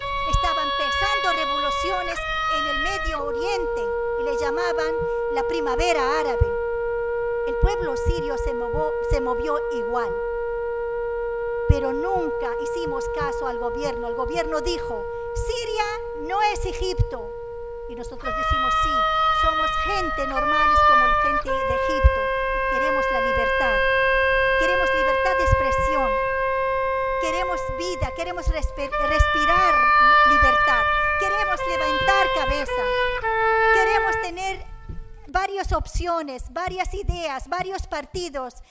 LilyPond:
\new Staff \with { instrumentName = "oboe" } { \time 4/4 \tempo 4 = 56 cis''2 dis''4 ais'4~ | ais'1~ | ais'1~ | ais'1~ |
ais'4 dis''2 d''4 | c''1~ | c''2. d''4~ | d''4. c''4 b'8 a'4 | }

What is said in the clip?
Estaba empezando revoluciones en el Medio Oriente y le llamaban la primavera árabe. El pueblo sirio se se movió igual, pero nunca hicimos caso al gobierno. El gobierno dijo, Siria no es Egipto. Y nosotros decimos, sí, somos gente normales como la gente de Egipto y queremos la libertad. Queremos libertad de expresión. Queremos vida, queremos respirar libertad. Queremos levantar cabeza. Queremos tener varias opciones, varias ideas, varios partidos.